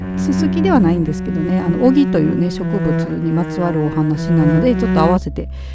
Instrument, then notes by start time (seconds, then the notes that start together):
cello
0.00 F#2
1.05 F#3
2.61 E3
3.10 D#3
4.16 E3
4.66 F#3